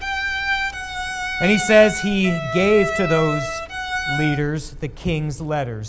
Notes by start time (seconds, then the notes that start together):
0.00 G5
0.72 F#5
2.23 E5
3.68 F#5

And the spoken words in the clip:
And he says he gave to those leaders the king's letters.